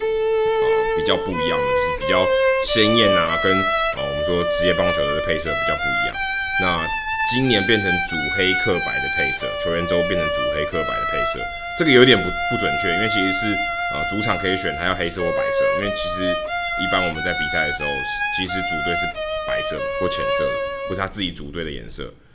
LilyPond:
\new Staff \with { instrumentName = "violin" } { \time 4/4 \tempo 4 = 91 a'2 b'4 c''4 | d''4 e''4 d''2~ | d''16 e''8 f''8 g''4 a''4 g''8.~ | g''16 fis''4 g''4 d''4.~ d''16~ |
d''16 e''4 f''2~ f''8.~ | f''2. cis''4 | dis''4 f''4 fis''4 gis''4 | f''4 dis''4 cis''2 | }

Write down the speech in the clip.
啊比较不一样的，就是比较。鲜艳啊，跟啊、我们说职业棒球的配色比较不一样。那今年变成主黑客白的配色，球员周变成主黑客白的配色，这个有点不不准确，因为其实是、呃、主场可以选他要黑色或白色，因为其实一般我们在比赛的时候，其实主队是白色嘛或浅色的，或是他自己主队的颜色。